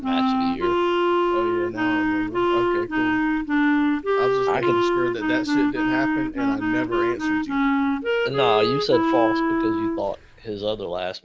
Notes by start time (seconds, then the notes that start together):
0.00 C4
0.57 F4
1.72 D#4
2.31 F4
2.87 D#4
3.44 D4
4.02 G4
4.58 F4
5.17 D#4
5.44 D4
5.72 D#4
6.34 C#4
6.57 D#4
6.88 F4
7.16 D#4
7.44 C#4
8.02 A#4
8.30 G#4
8.88 E4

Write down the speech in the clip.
match of the year? Oh yeah, now I remember. Okay, cool. I was just making can, sure that that shit didn't happen, and I never answered you. Nah, you said false because you thought his other last